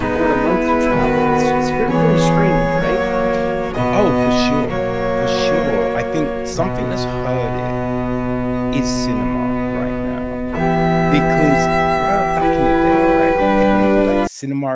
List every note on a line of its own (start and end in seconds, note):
0.00 0.94 G#3
0.00 2.80 B3
0.00 0.46 D#4
0.00 1.88 B4
0.46 0.93 E4
0.94 1.87 D#3
0.94 1.89 F#4
1.88 2.79 E3
1.88 2.81 G#4
1.88 3.73 C#5
2.79 3.72 F#3
2.79 3.74 A#3
2.79 10.55 F#4
3.73 4.69 B2
3.73 4.69 B3
3.73 4.67 D#5
4.69 6.56 F#3
4.69 6.56 A#3
4.69 6.55 C#5
6.55 10.54 B2
6.55 12.41 B3
6.55 10.53 D#5
10.53 12.89 E3
10.53 14.08 G4
10.53 12.40 E5
12.40 13.35 E4
12.40 14.27 B4
12.89 13.36 F#3
13.38 14.27 G3
13.38 14.27 D4
14.08 14.27 F4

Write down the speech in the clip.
word of mouth to travel. It's it's very very strange right? Oh for sure for mm. sure. I think something that's heard it is cinema right now because remember back in the day right everyone would be like cinema